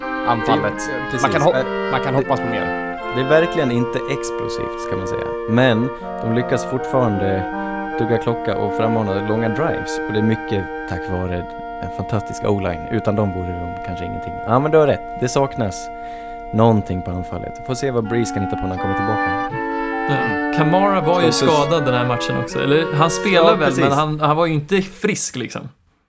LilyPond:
<<
  \new Staff \with { instrumentName = "flute" } { \time 4/4 \tempo 4 = 80 c''4. d''8 e''4 f''4~ | f''4 d''2. | dis''4 fis''4 g''4 f''4 | g''2. f''4~ |
f''1~ | f''1 | fis''4 g''4 a''8 g''8 fis''4~ | fis''8 e''8 d''4 cis''2 | }
  \new Staff \with { instrumentName = "oboe" } { \time 4/4 g'4 gis'4 ais'4 a'4 | c''4 ais'2.~ | ais'1~ | ais'1~ |
ais'1~ | ais'1~ | ais'4 d''4 a'2 | cis''4 fis'8 gis'8 ais'2 | }
  \new Staff \with { instrumentName = "clarinet" } { \time 4/4 dis'4. f'8 g'4 c'4 | f'1 | ais4 dis'2~ dis'8 d'8 | dis'2. d'4~ |
d'1~ | d'1 | cis'4 d'4 e'4 d'4 | cis'4 d'8 e'8 fis'2 | }
  \new Staff \with { instrumentName = "bassoon" } { \time 4/4 c'8 ais8 gis4 g4 f4 | a4 ais2. | fis8 f8 dis8 f8 g8 dis8 ais4 | dis2. ais4~ |
ais1~ | ais1~ | ais4 b4 cis'4 d'4 | ais4 b4 fis2 | }
>>